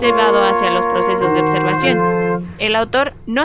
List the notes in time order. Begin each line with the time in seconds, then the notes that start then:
0.00 A#3 F4 A#4 C#5
1.20 D#3 F#4 C5
1.80 F3 F4 A4